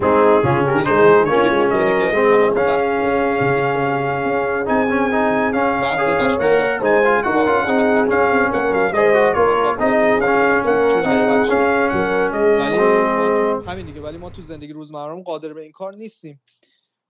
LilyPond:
<<
  \new Staff \with { instrumentName = "trumpet" } { \time 4/4 \tempo 4 = 141 gis'4. ais'8 c''4 cis''4 | dis''2 f''2~ | f''2. gis''4~ | gis''4 f''2 fis''4 |
gis''4 fis''2 f''4 | fis''8 f''8 dis''4 cis''4 dis''4 | f''4 fis''2 f''4 | fis''4 dis''2. | }
  \new Staff \with { instrumentName = "horn" } { \time 4/4 dis'4 f'8 g'8 gis'4 f'4 | ais'4 gis'2.~ | gis'1~ | gis'2 cis''2 |
c''4 ais'4 gis'2 | ais'4 c''4 ais'4 gis'4~ | gis'4 ais'4 gis'2 | ais'4 gis'2. | }
  \new Staff \with { instrumentName = "trombone" } { \time 4/4 c'4 cis'4 dis'4 cis'4~ | cis'4 c'4 cis'2~ | cis'2. dis'8 cis'8 | dis'4 cis'4 gis'4 ais'4 |
dis'8 f'8 fis'8 f'8 dis'4 cis'4~ | cis'4 gis'8 fis'8 f'4 dis'4 | cis'2 dis'4 cis'4~ | cis'2 c'2 | }
  \new Staff \with { instrumentName = "tuba" } { \time 4/4 gis4 cis4 gis4 ais8 gis8 | fis4 gis4 cis'2 | cis2 cis'4 c'4~ | c'4 cis'4. c'8 ais4 |
gis4 dis'8 cis'8 c'4 cis'8 c'8 | ais8 fis8 gis4 ais4 c'4 | cis'4 ais4 c'4 cis'4 | fis4 gis2. | }
>>